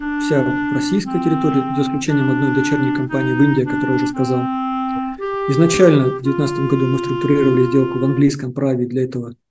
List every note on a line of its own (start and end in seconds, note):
0.00 1.03 D4
1.03 2.05 C4
2.05 3.08 D4
3.08 3.59 D#4
3.63 4.12 D4
4.12 5.16 C4
5.17 6.21 G4
6.23 8.25 F4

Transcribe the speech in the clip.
вся в российской территории, за исключением одной дочерней компании в Индии, которую я уже сказал. Изначально в 2019 году мы структурировали сделку в английском праве, для этого